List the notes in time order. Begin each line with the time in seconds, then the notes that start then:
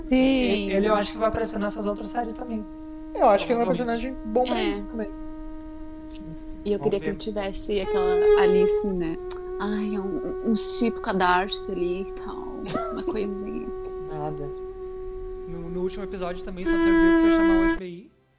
0.00 D#4
7.83 G#4
8.91 F#4
16.65 E4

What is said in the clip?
Sim. Ele, ele eu acho que vai aparecer nessas outras séries também. Eu acho que ele é um personagem bom pra É. isso também. E eu Vamos queria que ver. ele tivesse aquela Alice, né? Ai, um, um chip com a Darcy ali e tal. Uma coisinha. Nada. No, no último episódio também só serviu pra chamar o FBI.